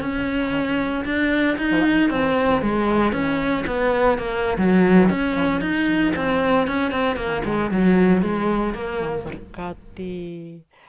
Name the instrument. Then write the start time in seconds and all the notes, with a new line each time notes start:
cello
0.00 C#4
1.05 D4
1.57 D#4
2.09 C4
2.62 G#3
3.12 C#4
3.66 B3
4.18 A#3
4.57 F#3
5.09 C#4
5.61 D#4
6.16 C4
6.67 C#4
6.91 C4
7.16 A#3
7.44 G#3
7.71 F#3
8.22 G#3
8.73 A#3